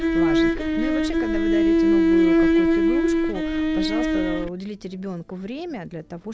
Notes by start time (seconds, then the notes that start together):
0.00 E4
0.58 D#4
1.12 E4
3.33 D#4